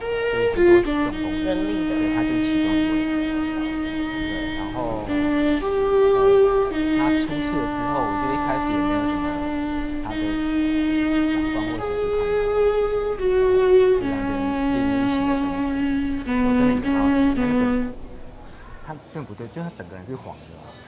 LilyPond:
\new Staff \with { instrumentName = "viola" } { \time 4/4 \tempo 4 = 107 ais'4 f'8 d'8 dis'2~ | dis'1~ | dis'4 d'4 g'2 | dis'4 d'2.~ |
d'2 dis'2~ | dis'4 gis'2~ gis'8 fis'8~ | fis'4 cis'2.~ | cis'4 b4 cis'4 b4 | }